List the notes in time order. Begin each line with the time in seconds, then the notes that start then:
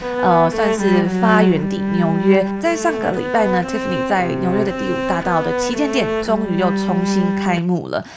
0.00 B3
0.52 A3
0.78 G3
1.04 F#3
1.61 G3
2.63 A3
3.14 B3
3.62 C4
4.19 C3
4.68 C4
5.22 B3
5.73 A3
6.26 G3